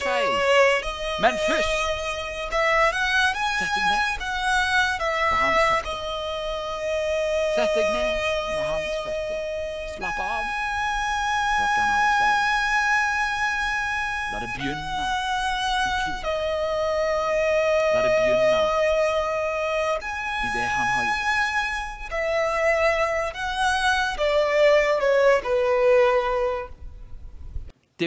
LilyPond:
\new Staff \with { instrumentName = "violin" } { \time 4/4 \tempo 4 = 72 cis''4 dis''2 e''8 fis''8 | gis''4 fis''4 e''4 dis''4~ | dis''1 | gis''1~ |
gis''4. fis''2 dis''8~ | dis''1 | gis''2~ gis''8 e''4. | fis''4 d''4 cis''8 b'4. | }